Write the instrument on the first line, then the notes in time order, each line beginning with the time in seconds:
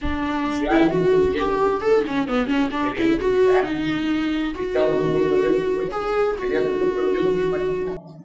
viola
0.01 D4
0.70 E4
0.90 F#4
1.38 G4
1.81 A4
2.07 C#4
2.27 B3
2.46 C#4
2.70 D4
2.98 E4
3.20 F#4
3.63 D#4
4.54 F#4
5.91 G#4
6.38 F#4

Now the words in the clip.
Si alguien te viene y te dice, oye, porque queremos que ganes estamos dispuestos a hacer, bueno, pues sería eso, pero yo no me imagino